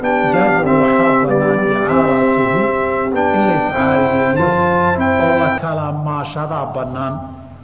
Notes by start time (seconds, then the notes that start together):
0.00 B3 D4 G4 G5
0.33 F5
0.63 C4 E5
1.25 G3 B3 D5
1.86 C4 E5
3.12 B3 D4 G5
3.71 C4 E4 C5
4.36 F3 F4 A5
4.94 C4 E4 G5